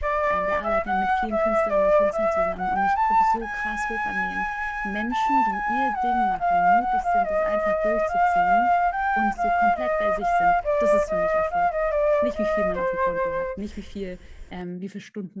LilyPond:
\new Staff \with { instrumentName = "flute" } { \time 4/4 \tempo 4 = 141 d''4. e''8 fis''4 e''4 | d''4 e''4 fis''8 g''8 a''4 | gis''1 | a''4 gis''4 fis''4 f''4 |
fis''8 f''8 dis''2 f''4~ | f''4 g''4 f''4 dis''4 | f''4 d''4 dis''4 f''8 dis''8 | d''4 dis''4 c''2 | }